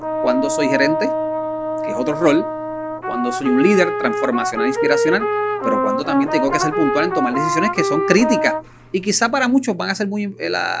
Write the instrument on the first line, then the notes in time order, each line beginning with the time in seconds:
trombone
0.00 D#4
3.02 F#4
3.44 G#4
4.32 F#4
4.56 G#4
4.75 A#4
5.19 G#4
5.60 C4
6.04 C#4
6.26 D#4
6.50 F4
6.60 F#4
6.71 G#4
7.10 F#4
7.33 F4
7.75 G4
8.20 D#4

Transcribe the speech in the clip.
cuándo soy gerente, que es otro rol, cuándo soy un líder transformacional, inspiracional, pero cuando también tengo que ser puntual en tomar decisiones que son críticas y quizá para muchos van a ser muy eh,